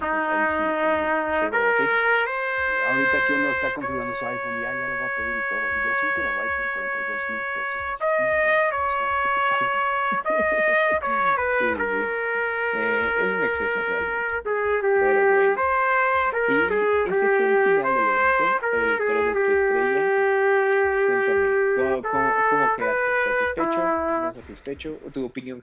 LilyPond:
\new Staff \with { instrumentName = "trumpet" } { \time 4/4 \tempo 4 = 79 dis'2 ais'4 c''4~ | c''4 cis''2.~ | cis''2~ cis''8 dis''4 cis''8~ | cis''4. dis''4 cis''8 b'8 ais'8~ |
ais'2. gis'8 g'8~ | g'8 c''4 ais'8 gis'8 g'4 c''8~ | c''8 ais'8 gis'8 g'2~ g'8~ | g'4 a'4 b'4 e'4 | }